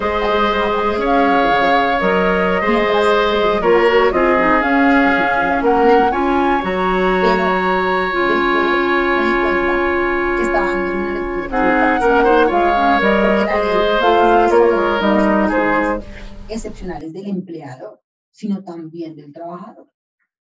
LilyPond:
<<
  \new Staff \with { instrumentName = "flute" } { \time 4/4 \tempo 4 = 120 dis''2 f''2 | dis''2.~ dis''16 cis''8.~ | cis''16 dis''4 f''2 fis''8.~ | fis''16 gis''4 ais''2~ ais''8.~ |
ais''16 gis''2.~ gis''8.~ | gis''2. fis''4~ | fis''4 f''4 dis''2 | f''4 cis''4 dis''4 c''4 | }
  \new Staff \with { instrumentName = "oboe" } { \time 4/4 c''2 cis''2~ | cis''4~ cis''16 c''2 ais'8.~ | ais'16 gis'2. ais'8.~ | ais'16 cis''2.~ cis''8.~ |
cis''1~ | cis''2. gis'4 | ais'8 c''8 cis''2 c''4~ | c''4 ais'2 gis'4 | }
  \new Staff \with { instrumentName = "clarinet" } { \time 4/4 gis'1 | ais'4~ ais'16 gis'2 f'8 fis'16~ | fis'16 f'8 dis'8 cis'2~ cis'8.~ | cis'16 f'4 fis'2~ fis'8.~ |
fis'16 f'2.~ f'8.~ | f'2. dis'4 | cis'8 dis'8 f'8 cis'8 ais'4 gis'4 | f'2 dis'2 | }
  \new Staff \with { instrumentName = "bassoon" } { \time 4/4 gis2 cis'4 cis4 | fis4~ fis16 gis2 ais8.~ | ais16 c'4 cis'2 ais8.~ | ais16 cis'4 fis2~ fis8.~ |
fis16 cis'2.~ cis'8.~ | cis'2. c'4 | ais4 gis4 g4 gis4 | a4 ais8 gis8 g4 gis4 | }
>>